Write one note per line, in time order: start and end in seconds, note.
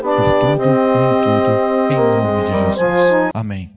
0.00 0.56 B3
0.00 0.56 D4
0.00 2.20 G4
0.00 0.58 D5
0.57 1.95 C4
0.57 2.78 C4
0.57 2.76 D#5
1.96 2.22 A#3
2.22 2.49 G#3
2.22 2.50 G#4
2.50 2.78 G3
2.50 2.73 A#4
2.73 3.31 F3
2.73 3.05 F4
2.73 3.28 C5
2.73 3.31 G#5
3.07 3.31 D#4